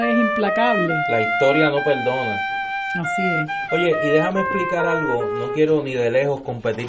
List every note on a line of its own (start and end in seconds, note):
0.00 0.43 D5
0.45 0.88 D#5
0.88 1.74 F5
1.75 3.03 G5
3.03 3.45 F5
3.47 3.68 G5
3.68 3.90 F5
3.91 4.34 D#5
4.35 4.77 C5
4.77 5.19 A#4
5.19 5.62 G#4